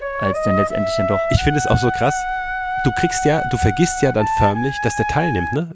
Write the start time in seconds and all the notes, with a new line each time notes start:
0.00 C#5
0.33 D#5
0.69 E5
1.36 F#5
4.17 A5
4.53 G#5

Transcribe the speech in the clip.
als dann letztendlich dann doch. Ich finde es auch so krass. Du kriegst ja, du vergisst ja dann förmlich, dass der teilnimmt, ne?